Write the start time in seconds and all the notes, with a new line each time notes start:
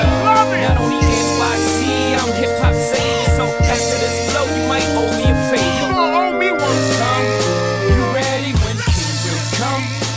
0.00 C4 D#4 C5 G#5
0.76 D4 F4 A#4
1.48 D#4 G4 G5
1.85 G#4 C5
2.20 A#3 A#4 D5 F5
4.45 D#4 D#5 G5
4.84 D4
5.19 C4 C5 G#5
5.56 G5
5.94 G#4 D5 F5
6.30 B3 G4
6.66 C4 D#5
7.04 G#3 G#4 C5
7.44 F3 D5
7.79 G3 G4 B4
7.99 F4